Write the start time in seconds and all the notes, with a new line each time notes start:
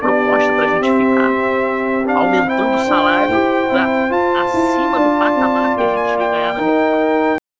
0.00 B3 D4 G4 D5
0.80 C4 E5
2.05 D4 F5
2.46 E4 C5 G5
2.87 D4 F4
3.28 E4 G4
3.69 C4 E4
4.10 F4 A5
4.53 E4
4.94 D4 D5
5.35 C4
5.77 A#3 G5
5.96 G#5
6.19 G5
6.56 D#4 A#4